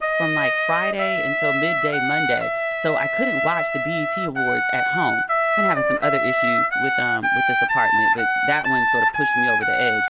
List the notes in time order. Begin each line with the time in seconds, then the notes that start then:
0.00 D#5
0.98 E5
1.92 F#5
2.40 E5
4.35 F#5
5.28 E5
5.74 D5
6.01 E5
6.70 F#5
7.22 G5
7.68 A5
8.17 F#5
8.64 A5
9.13 G#5
9.61 F#5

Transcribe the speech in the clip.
from like Friday until midday Monday. So I couldn't watch the BET Awards at home. Been having some other issues with um with this apartment, but that one sort of pushed me over the edge.